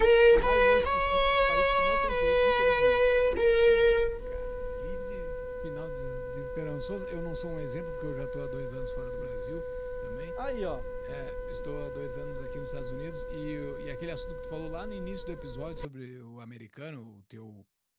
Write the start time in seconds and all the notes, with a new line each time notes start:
0.00 A#4
0.42 B4
0.85 C#5
2.08 B4
3.36 A#4
4.18 B4